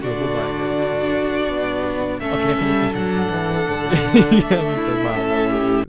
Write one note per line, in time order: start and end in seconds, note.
0.00 1.46 D3
0.00 2.21 D4
0.00 2.20 F#4
0.00 2.19 D5
1.48 2.20 B3
2.19 2.56 A3
2.19 2.91 C#4
2.19 4.75 A4
2.19 2.93 E5
2.59 2.91 G3
2.91 3.28 F#3
2.91 5.11 D4
2.91 4.40 F#5
3.30 3.66 E3
3.68 4.41 D3
4.41 5.14 A3
4.41 5.84 E5
4.75 5.11 E4
5.14 5.84 A2
5.14 5.84 C#4
5.14 5.50 A4
5.50 5.84 G4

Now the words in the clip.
akkor a Bob Iger így felemelkedik a film végén, mint Akinek egyébként semmi köze nem volt a... hozzá. Igen, mint a Márnával a